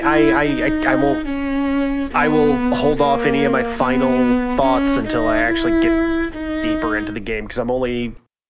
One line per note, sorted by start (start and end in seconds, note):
0.00 0.42 E4
0.43 1.24 D#4
1.24 2.09 C#4
2.12 2.97 B3
2.98 3.80 A#3
3.80 4.61 B3
4.61 5.04 C#4
5.04 5.46 D#4
5.47 6.31 E4
6.33 7.17 D#4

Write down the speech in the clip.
I. I. I, I won't. I will hold off any of my final thoughts until I actually get deeper into the game because I'm only.